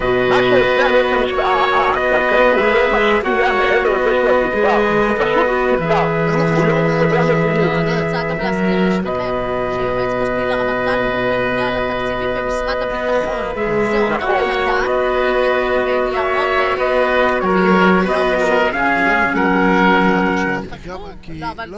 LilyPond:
<<
  \new Staff \with { instrumentName = "trumpet" } { \time 4/4 \tempo 4 = 93 dis''2 cis''4 dis''4 | e''4 fis''4 dis''2~ | dis''4 e''2.~ | e''2 dis''2~ |
dis''1~ | dis''4 e''4 fis''4 dis''4~ | dis''4 e''4 dis''4 cis''4 | dis''4 f''4 fis''2 | }
  \new Staff \with { instrumentName = "oboe" } { \time 4/4 b'2 cis''4 b'4~ | b'4 cis''4 b'2~ | b'1~ | b'4 ais'4 b'2~ |
b'1~ | b'2 cis''4 b'4~ | b'4 cis''4 b'4 ais'4 | b'8 ais'8 gis'4 ais'2 | }
  \new Staff \with { instrumentName = "clarinet" } { \time 4/4 fis'1 | gis'4 fis'2 gis'4 | a'8 fis'8 gis'2.~ | gis'4 fis'2.~ |
fis'1~ | fis'4 gis'4 fis'2~ | fis'1~ | fis'4 cis'2. | }
  \new Staff \with { instrumentName = "cello" } { \time 4/4 b,4 b4 ais4 b4 | ais8 gis8 ais4 b4 gis4 | b4 e2.~ | e4 fis4 b,2~ |
b,1 | b8 ais8 gis4 ais4 b4~ | b4 ais4 b4 fis4 | b4 cis'4 fis2 | }
>>